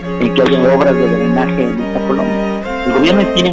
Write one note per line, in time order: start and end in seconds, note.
0.00 1.74 F3
0.00 2.64 C#4
0.00 1.77 G#4
0.00 1.76 C#5
1.75 2.62 G3
1.75 2.61 A#4
1.75 2.64 D#5
2.61 3.50 A3
2.61 3.50 C4
2.61 3.48 C5
2.61 3.04 F5
3.04 3.47 D#5